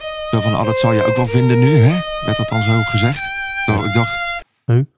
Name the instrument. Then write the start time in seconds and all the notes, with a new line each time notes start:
violin
0.00 D#5
0.62 C5
1.26 A#4
1.89 D#5
2.50 F5
3.15 G5
3.78 F5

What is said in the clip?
Zo van, oh, dat zal je ook wel vinden nu, hè? Werd dat dan zo gezegd? Terwijl ik dacht, Huh?